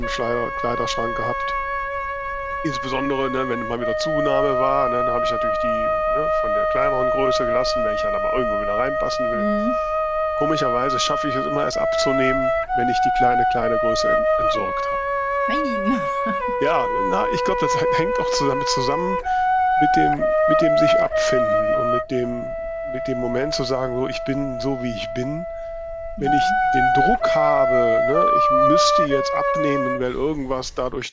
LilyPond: \new Staff \with { instrumentName = "flute" } { \time 4/4 \tempo 4 = 64 cis''1 | dis''1~ | dis''1~ | dis''8 e''4 fis''4 dis''4 cis''8~ |
cis''4. b'2~ b'8~ | b'8 fis''4 dis''8 e''8 dis''4 e''8~ | e''1 | fis''4 e''4 d''4 cis''4 | }